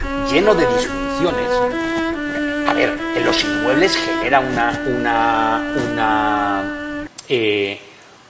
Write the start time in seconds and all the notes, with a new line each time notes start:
0.02 C#4
0.41 B3
0.86 C#4
1.29 B3
1.71 E4
2.14 D4
2.98 E4
3.41 D4
3.83 E4
4.27 D4